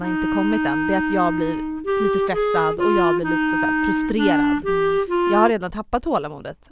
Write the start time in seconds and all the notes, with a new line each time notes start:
0.01 D#4
1.84 G4
2.31 G#4
2.76 F4
3.21 D#4
4.15 D4
4.62 G4
5.07 F4